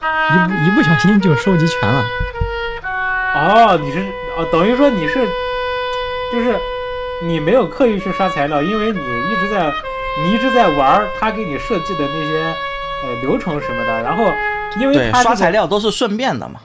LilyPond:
\new Staff \with { instrumentName = "oboe" } { \time 4/4 \tempo 4 = 128 dis'4 gis'4. ais'8 b'4~ | b'4 ais'4 fis'2 | b'1~ | b'1~ |
b'4 cis''4 dis''4 cis''4~ | cis''8 dis''8 c''2. | cis''1~ | cis''4 c''4 gis'2 | }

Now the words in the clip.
一不一不小心就收集全了。哦，你是哦，等于说你是就是你没有刻意去刷材料，因为你一直在你一直在玩他给你设计的那些呃流程什么的，然后因为对，他、这个、刷材料都是顺便的嘛。